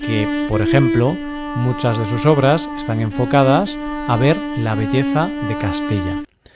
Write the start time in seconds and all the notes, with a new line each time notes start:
0.00 D4
0.51 E4
1.05 D4
3.11 C#4
3.65 D4
4.71 C#4
5.20 D4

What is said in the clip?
que, por ejemplo, muchas de sus obras están enfocadas a ver la belleza de Castilla.